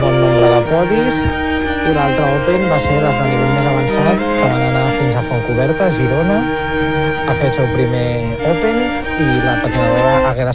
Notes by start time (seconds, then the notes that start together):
0.00 A#3 F4 A#4 D5
0.64 D#3 D#4 G5
1.30 D#4
1.64 D4
1.93 C4 C5
2.29 A#3
2.60 G#3 F5
3.23 D4 A#4
3.86 G3 D#4 D#5
4.18 G#3 C5 F5
4.51 A#3 A#4
4.83 D4
5.17 D#3 D#4 G5
8.37 A#3 D4 F5
9.03 D#4 G5
9.36 D4
9.65 C4 C5 A5